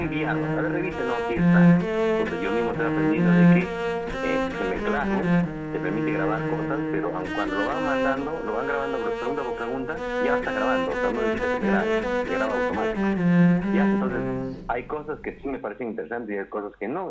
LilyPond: \new Staff \with { instrumentName = "cello" } { \time 4/4 \tempo 4 = 132 dis2 ais4 f4 | a4 ais4 dis4 f4 | ais4 c'4 ais8 gis8 g8 f8 | dis1 |
dis'8 d'8 c'4 ais2~ | ais2 b4 c'4 | b8 a8 b8 g8 a8 b8 c'8 b8 | a8 g8 f4 g4 c4 | }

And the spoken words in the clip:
he enviado. A ver, revise, no, sí está. Entonces yo mismo estoy aprendiendo de que eh, por ejemplo, en Classroom te permite grabar cosas, pero cuando lo van mandando, lo van grabando pregunta por pregunta, ya está grabando, o sea, no necesita que se grabe, se graba automático. ¿Ya? Entonces, hay cosas que sí me parecen interesantes y hay cosas que no.